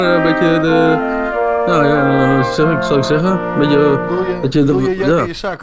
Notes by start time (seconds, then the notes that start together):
0.00 C4 D#4 G4 D#5
0.64 A3 C4 F4 F5
0.99 D#5
1.31 A#3 D5
1.92 D#3 G4 C5
2.58 F3 A3 F4
2.89 D#4
3.22 A#2 F3 D4 A#4